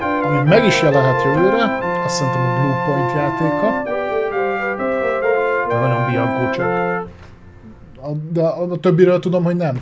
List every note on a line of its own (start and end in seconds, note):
0.00 0.47 D4
0.00 0.45 F4
0.00 0.46 B4
0.00 0.21 G5
0.21 0.44 F5
0.46 0.70 C4
0.46 0.91 E4
0.46 3.41 C5
0.46 0.91 G5
0.70 0.89 A#3
0.89 1.11 A3
0.89 1.60 F4
0.89 1.36 A5
1.13 1.35 A#3
1.35 1.80 C4
1.35 1.81 G5
1.60 1.80 E4
1.80 2.94 F3
1.80 3.85 F4
1.80 3.85 A5
2.94 3.17 F4
3.18 3.38 E4
3.38 3.61 D4
3.38 4.32 D5
3.61 3.84 C4
3.85 4.08 B3
3.85 5.23 G4
3.85 4.31 G5
4.09 4.31 A3
4.31 4.76 G3
4.31 4.57 C5
4.31 4.77 F5
4.59 4.78 B4
4.78 5.01 C4
4.78 5.68 C5
4.78 5.21 E5
5.01 5.21 A#3
5.21 5.64 A3
5.21 5.34 A#4
5.21 5.67 F5
5.35 6.14 F4
5.64 6.10 A#3
5.64 6.11 D5
5.64 6.58 G5
6.11 6.56 C4
6.11 6.59 E4
6.11 7.02 C5
6.56 7.01 F3
6.56 7.07 A4
6.56 7.04 F5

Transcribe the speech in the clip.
ami meg is jelenhet jövőre, azt szerintem a Blue Point játéka, Ez nagyon Bianco check. a, de a, a többiről tudom, hogy nem.